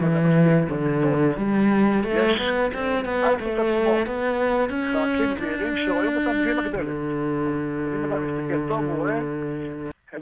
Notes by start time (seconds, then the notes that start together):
0.00 E3
0.69 D3
1.36 G3
2.03 A3
2.37 B3
2.73 C4
3.04 B3
3.39 A3
4.06 B3
4.69 C#4
5.38 D4
6.75 D3